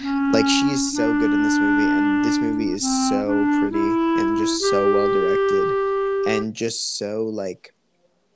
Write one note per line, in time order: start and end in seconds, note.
0.00 0.92 C#4
0.92 2.77 D4
2.79 3.24 C4
3.24 3.70 D4
3.70 4.59 E4
4.59 6.44 G4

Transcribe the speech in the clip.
Like she is so good in this movie and this movie is so pretty and just so well directed and just so like